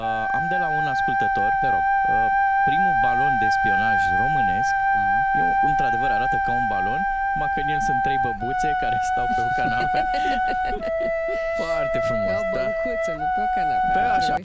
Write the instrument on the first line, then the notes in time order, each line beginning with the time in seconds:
flute
0.00 G5
8.38 F#5
10.78 E5
13.18 F#5